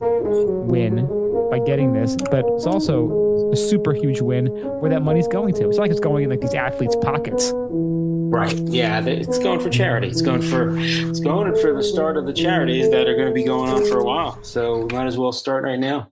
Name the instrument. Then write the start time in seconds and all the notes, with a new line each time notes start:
tuba
0.01 A#3
0.23 G#3
0.45 F#3
0.67 F3
0.89 F#3
1.08 G#3
1.34 A#3
1.77 C4
2.19 C#4
2.40 A#3
2.62 D#4
2.85 D#3
3.09 G#3
4.62 C#4
4.82 C4
5.07 A#3
5.52 G#3
6.41 C#4
6.85 A#3
7.30 B3
7.69 E3
9.27 B3
9.72 B2
10.12 E3
11.48 A3
11.69 G#3
11.90 F#3
12.36 E3
12.77 A3
13.69 G#3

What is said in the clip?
win by getting this, but it's also a super huge win where that money's going to. It's not like it's going in like these athletes' pockets. Right. Yeah, it's going for charity. It's going for it's going for the start of the charities that are going to be going on for a while. So we might as well start right now.